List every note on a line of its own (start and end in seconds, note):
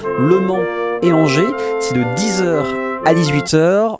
0.00 0.50 A3
0.00 0.53 C4
0.00 1.02 F4
0.00 0.52 C5
0.52 0.99 A#3
0.52 1.51 A#3
0.52 1.02 D5
0.99 1.98 C4
0.99 1.49 G4
0.99 1.51 E5
1.49 2.00 A3
1.49 1.99 A4
1.49 2.50 F5
1.98 2.51 B3
1.98 2.48 D4
1.98 2.98 G4
2.49 3.48 C4
2.49 3.00 C4
2.49 3.02 E5
2.98 3.48 F3
2.98 3.48 A4
2.98 3.25 D5
3.25 3.48 F5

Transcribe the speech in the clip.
Le Mans et Angers. C'est de 10h à 18h.